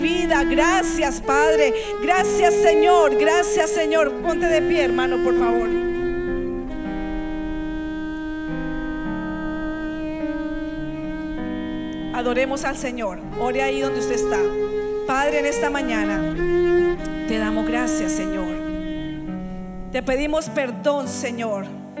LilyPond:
\new Staff \with { instrumentName = "viola" } { \time 4/4 \tempo 4 = 99 e'2 a'4 gis'4~ | gis'2. f'4~ | f'2. dis'4~ | dis'1~ |
dis'1~ | dis'2 gis'2~ | gis'4 ais'4 dis'4 f'4 | dis'1 | }